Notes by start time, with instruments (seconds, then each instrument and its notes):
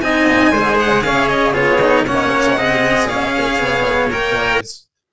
0.00 cello C4 D#4, trumpet D#5, violin G#5
0.51 cello G#3 G#4, trumpet C5
0.79 violin F#5
1.03 cello C#4, trumpet C#5, violin F5
1.28 violin D#5
1.53 cello B3 F4, trumpet G#4, violin C#5
1.81 cello D#4
2.05 cello A#3 C#4, trumpet C#5, violin F#5
2.56 cello C4 G#4, trumpet D#5
3.07 cello C#4, trumpet C#5, violin F5
3.59 cello B3
4.10 cello A#3 A#4, violin G5